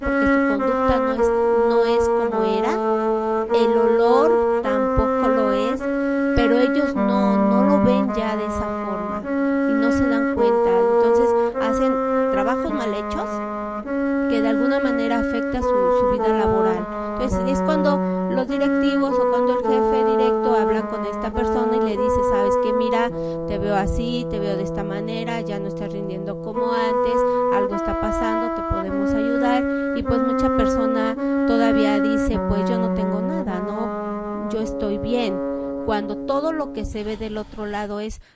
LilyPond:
\new Staff \with { instrumentName = "bassoon" } { \time 4/4 \tempo 4 = 52 cis'8 c'8 ais4 a4 ais4 | c'4 cis'4 g4 gis4 | cis'4 ais4 c'4 gis4 | cis'4. b8 a8 gis8 fis4 |
cis'8 b8 a4 gis8 a8 b4 | e2. b4 | e'4 cis'4 c'4 cis'4 | fis4 gis4 cis2 | }